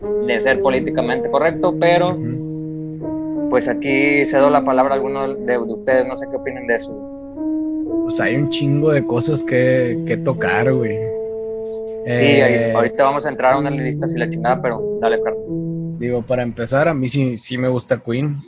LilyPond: \new Staff \with { instrumentName = "tuba" } { \time 4/4 \tempo 4 = 120 gis4 g8 dis8 ais4 dis4~ | dis2 dis'8. d'4 dis'16~ | dis'8. c'4 gis2 cis'16~ | cis'2~ cis'8. dis'4 e'16~ |
e'2.~ e'8. e16~ | e8. a2.~ a16~ | a2. d4 | e4 fis8 gis8 a4 e4 | }